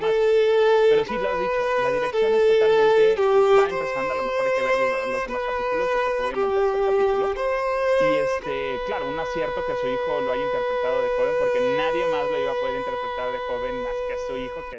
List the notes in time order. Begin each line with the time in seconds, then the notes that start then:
0.00 A4
1.07 B4
2.12 A4
3.16 G4
3.69 C5
5.28 B4
6.33 G4
7.35 C5
8.42 B4